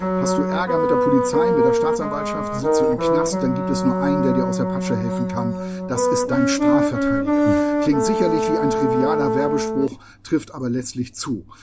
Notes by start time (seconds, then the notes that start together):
0.00 F#3
0.66 B3
1.31 A#3
2.00 G#3
2.62 D#3
2.97 E3
3.30 F#3
5.93 B3
6.27 C#4
6.58 D4
6.91 C#4
7.24 D4
7.91 A3